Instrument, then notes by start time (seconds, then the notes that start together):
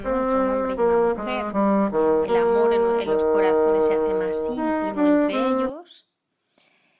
bassoon
0.03 C4
0.76 A#3
1.16 G#3
1.52 G3
1.91 D#3
2.27 A#3
3.04 D#3
4.56 D#4
4.95 D4
5.31 C4